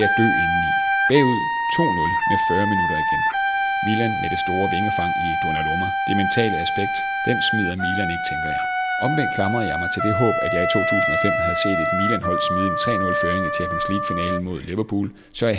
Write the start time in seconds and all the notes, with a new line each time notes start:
0.00 G5
1.13 A#5
2.21 A5
3.32 G5
7.78 F#5
9.98 E5
12.22 D5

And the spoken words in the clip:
at dø indeni. Bagud 2-0 med 40 minutter igen. Milan med det store vingefang i Donnarumma. Det mentale aspekt, den smider Milan ikke, tænker jeg. Omvendt klamrede jeg mig til det håb, at jeg i 2005 havde set et Milan-hold smide en 3-0-føring i Champions League-finalen mod Liverpool, så jeg